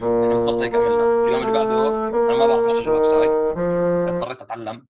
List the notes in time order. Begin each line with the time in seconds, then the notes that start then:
0.00 A#2
0.71 A#3
1.41 A3
2.11 A#3
2.84 D#3
3.54 F3